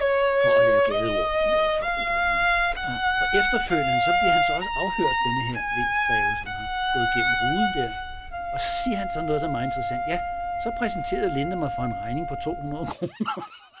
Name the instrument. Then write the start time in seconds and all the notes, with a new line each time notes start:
violin
0.00 C#5
0.90 D#5
1.82 F5
2.76 F#5
3.69 F5
4.60 A#5
5.54 G#5
6.45 F#5
8.30 F5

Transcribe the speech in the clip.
for at lave gadeorden, eller for et eller andet. Ja. Og efterfølgende, så bliver han så også afhørt, denne her lensgreve, som har gået igennem ruden der. Og så siger han så noget, der er meget interessant. Ja, så præsenterede Linde mig for en regning på 200 kroner